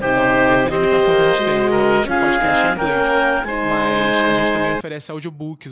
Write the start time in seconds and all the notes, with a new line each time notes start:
0.00 C3 D#4 G4 C5
0.69 C4 G4 C5 D#5
1.04 A#3
1.36 G#3 F#4
1.71 A#4
2.04 C#4 F4 G#4 F5
2.40 C4 D#4
2.76 A#3 C#4 A#4 G5
3.43 G#3 D#4 C5 G#5